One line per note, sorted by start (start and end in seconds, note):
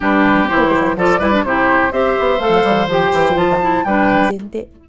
0.00 0.49 G3
0.00 0.48 D4
0.00 0.95 G4
0.00 0.48 B4
0.48 0.96 E3
0.48 0.96 E4
0.48 0.96 C5
0.96 1.20 F3
0.96 1.20 F4
0.96 1.19 A4
0.96 1.44 D5
1.19 1.43 G3
1.19 1.32 E4
1.19 1.43 B4
1.32 1.44 D4
1.43 1.91 C3
1.43 1.91 E4
1.43 1.92 G4
1.43 1.92 C5
1.91 2.15 C4
1.91 2.39 G4
1.91 3.84 C5
1.91 2.40 E5
2.19 2.39 B3
2.39 2.63 A3
2.39 2.88 A4
2.39 2.88 F5
2.63 2.87 G3
2.87 3.11 F3
2.87 3.33 G4
2.87 3.37 G5
3.12 3.35 E3
3.33 3.83 F3
3.33 3.57 F4
3.33 3.84 A5
3.61 3.85 E4
3.84 4.31 G3
3.84 4.31 D4
3.84 4.31 B4
3.84 4.31 G5